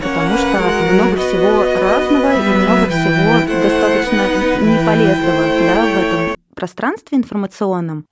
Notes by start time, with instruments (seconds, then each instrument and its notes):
0.00 cello A#3, viola C#4, violin C#5 F#5
0.30 violin B4
0.56 cello G#3, viola F#4, violin A#4
0.87 cello F#3
1.15 cello B3, violin B4 D#5
2.30 cello G3, viola B3, violin E5
2.59 cello F#3
2.89 cello E3, viola E4, violin G5
3.47 cello A3, violin C5 F#5
4.04 cello B3, viola D#4, violin B4
4.61 cello E3, viola E4, violin G5
5.21 cello A3, violin C5
5.81 violin C#5